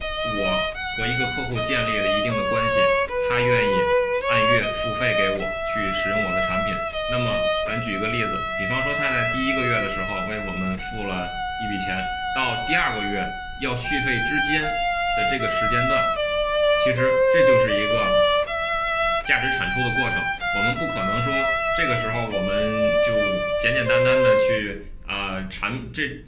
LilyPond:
\new Staff \with { instrumentName = "violin" } { \time 4/4 \tempo 4 = 78 dis''4 fis''4 dis''4 cis''4 | b'4. cis''8 dis''4 e''4~ | e''4 dis''4 e''2~ | e''2 fis''2~ |
fis''2 g''4 f''4 | e''4 d''4 c''4 d''4 | e''4 g''4. f''8 e''4~ | e''4 d''2 c''4 | }